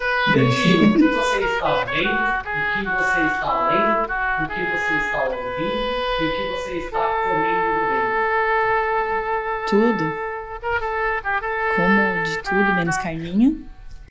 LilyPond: \new Staff \with { instrumentName = "oboe" } { \time 4/4 \tempo 4 = 147 b'4 cis''4. b'4 ais'8 | b'8 cis''8 fis'4 gis'4 fis'4~ | fis'8 e'4. fis'4 gis'4~ | gis'4 b'2.~ |
b'4 a'2.~ | a'1~ | a'2 ais'8 a'4 g'8 | a'2~ a'8 g'4 fis'8 | }